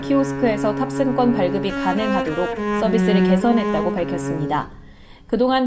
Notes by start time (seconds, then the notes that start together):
0.00 C#3
1.69 C#4
1.97 C4
2.28 A#3
2.56 G#3
2.84 F#3
3.40 G#3
4.00 C#3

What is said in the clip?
키오스크에서 탑승권 발급이 가능하도록 서비스를 개선했다고 밝혔습니다. 그동안